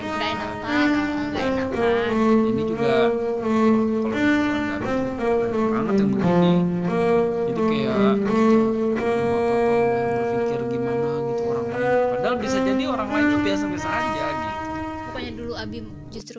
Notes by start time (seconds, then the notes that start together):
0.00 D#4
0.66 D4
1.37 C4
1.74 A#3
2.08 A3
2.76 A#3
3.43 A3
4.12 D4
4.84 C4
5.18 A#3
5.52 A3
5.86 G3
6.22 F3
6.88 A#3
7.56 A3
7.92 G3
8.28 A3
8.98 A#3
11.72 B3
12.42 C4
13.09 D4
13.77 D#4